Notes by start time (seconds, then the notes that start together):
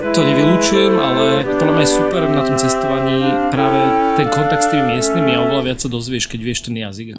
0.00 G#3 E4 B4 E5
0.69 A3 A4 C5
1.42 B3 D4 G4 D5
2.12 C4 E5
3.18 D4 F5
3.53 C#4 E4 A4 G5
4.23 D4 F5
4.95 A3 C#4 E5